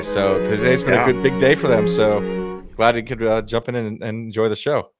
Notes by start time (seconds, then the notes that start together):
0.00 G#3 D#4 G#4 B4
0.31 F#3
0.56 F3 C#4 C#5
0.81 C#3 B4
1.06 F#3 F#4 A#4
1.58 F3 G#4
2.06 F#3 A#4
2.36 F#4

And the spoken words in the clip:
So today's been yeah. a good big day for them. So glad he could uh, jump in and, and, enjoy the show.